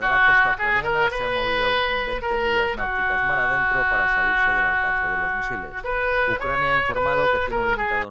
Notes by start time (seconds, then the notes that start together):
0.01 F#4
0.58 G#4
0.83 A#4
1.10 B4
2.21 A#4
2.78 F#4
5.84 B4
6.39 C#5
6.94 B4
7.51 A#4
7.77 G#4